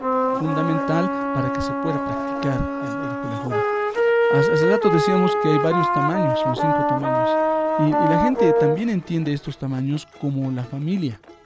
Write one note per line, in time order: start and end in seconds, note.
0.00 0.43 C4
0.43 3.50 C#4
3.50 3.94 G#4
3.94 4.81 A#4
4.81 5.69 G#4
5.70 6.13 F4
6.13 6.56 D#4
6.57 7.01 D4
7.02 7.90 D#4
7.90 8.34 D4
8.34 8.78 A#3